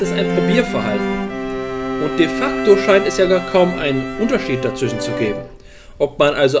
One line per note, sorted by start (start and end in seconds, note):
0.00 0.64 F3
0.00 0.64 C4
0.00 0.66 A4
0.00 1.28 F5
0.64 1.28 G3
0.64 1.30 B3
0.64 5.46 G4
1.28 4.16 C3
1.28 4.79 C4
1.28 4.80 E5
4.18 4.81 C4
4.79 5.45 B3
4.79 5.43 D4
4.79 5.48 D5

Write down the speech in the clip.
es ein Probierverhalten? Und de facto scheint es ja gar kaum einen Unterschied dazwischen zu geben. Ob man also